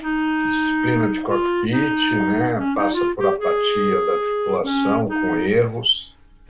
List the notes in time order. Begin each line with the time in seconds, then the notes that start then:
0.00 D#4
1.27 F4
1.69 D#4
2.55 C#4
2.75 D#4
2.93 F4
3.17 G4
3.38 G#4
4.61 C#4
5.06 D#4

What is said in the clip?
disciplina de cockpit, né? Passa por apatia da tripulação com erros,